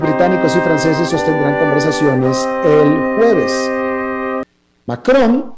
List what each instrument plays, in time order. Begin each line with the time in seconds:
0.00 tuba C4, trombone D#4, horn G4, trumpet C5
1.09 tuba B3, trombone D4, trumpet D5
2.20 tuba C4, trombone C4, trumpet D#5
3.31 trombone G4, horn C5